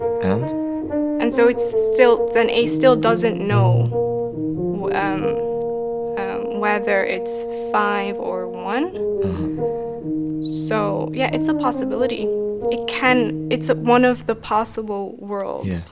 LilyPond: \new Staff \with { instrumentName = "tuba" } { \time 4/4 \tempo 4 = 138 ais4 dis'4 d'4 c'8 ais8 | a4 ais4 dis4 f4 | ais,4 ais4 dis8 f8 g8 dis8 | ais1~ |
ais1~ | ais8 gis8 g8 dis8 ais4 dis4~ | dis2 dis'8 d'8 c'8 ais8 | gis4 ais4 dis2 | }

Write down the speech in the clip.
And And so it's still then A still doesn't know um, um, whether it's five or one. uh-huh. So yeah, it's a possibility. It can. It's one of the possible worlds.